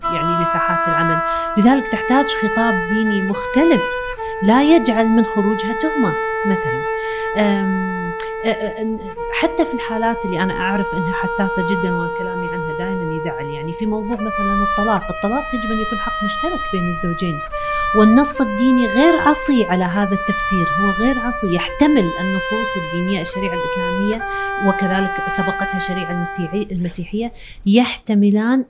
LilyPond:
\new Staff \with { instrumentName = "oboe" } { \time 4/4 \tempo 4 = 72 e'2 a'2 | b'4 a'2.~ | a'2. ais'4~ | ais'1~ |
ais'4 d''4 dis''2~ | dis''4 d''4 c''2 | d''2 c''2 | b'4 g'2. | }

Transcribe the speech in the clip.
يعني لساحات العمل. لذلك تحتاج خطاب ديني مختلف لا يجعل من خروجها تهمة. مثلا. حتى في الحالات اللي أنا أعرف إنها حساسة جدا وكلامي عنها دائما يزعل. يعني في موضوع مثلا الطلاق، الطلاق يجب أن يكون حق مشترك بين الزوجين. والنص الديني غير عصي على هذا التفسير، هو غير عصي يحتمل النصوص الدينية الشريعة الإسلامية وكذلك سبقتها الشريعه المسيحية يحتملان